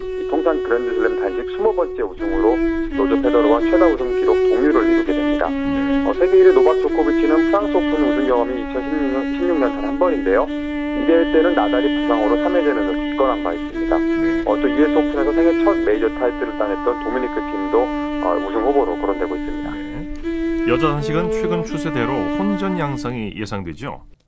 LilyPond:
\new Staff \with { instrumentName = "viola" } { \time 4/4 \tempo 4 = 83 fis'2. e'4 | cis'8 d'8 e'8 fis'4 e'8 d'8 cis'8~ | cis'8 fis'4 e'4 d'4 cis'8~ | cis'2~ cis'8 d'4.~ |
d'2. e'4 | d'4 e'4 d'2~ | d'1 | e'4 a4 d'2 | }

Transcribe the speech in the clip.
이 통산 그랜드슬램 단식 20번째 우승으로 로저 페더러와 최다 우승 기록 동률을 이루게 됩니다. 네. 어, 세계 1위 노박 조코비치는 프랑스 오픈 우승 경험이 2016년 16년 단 한 번인데요. 이 대회 때는 나달이 부상으로 3회전에서 기권한 바 있습니다. 네. 어, 또 US 오픈에서 생애 첫 메이저 타이틀을 따냈던 도미니크 팀도 어, 우승 후보로 거론되고 있습니다. 네. 여자 단식은 최근 추세대로 혼전 양상이 예상되죠?